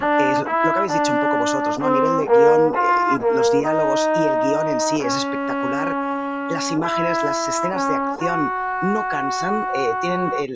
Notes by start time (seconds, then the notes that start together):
0.00 D4
0.46 E4
0.88 D4
1.80 C4
2.27 A#3
2.74 F4
3.20 A#3
3.63 D#4
5.00 C#4
6.83 E4
7.73 C#4
8.19 F#4